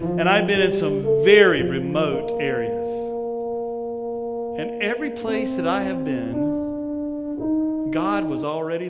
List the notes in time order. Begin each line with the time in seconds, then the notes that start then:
0.00 F3
0.55 G3
1.03 A3
1.58 F3
2.11 A#3
5.26 C4
6.32 D4
7.40 D#4